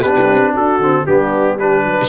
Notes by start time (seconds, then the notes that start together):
0.00 B3 D4 G4 B4
0.29 C4
0.53 D4 F#4 A4
0.79 D3 C4
1.06 G3 B3 D4 G4
1.58 D4 G4 B4
1.84 F#3 B4